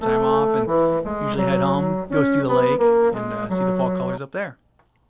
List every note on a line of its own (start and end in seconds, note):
0.00 0.66 A3
0.66 1.01 E3
1.04 1.36 G#3
1.36 2.06 F#3
2.10 2.45 C#4
2.47 2.77 B3
2.77 3.12 A#3
3.13 3.48 G#3
3.49 4.18 F#3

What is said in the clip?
time off and usually head home, go see the lake, and uh, see the fall colors up there.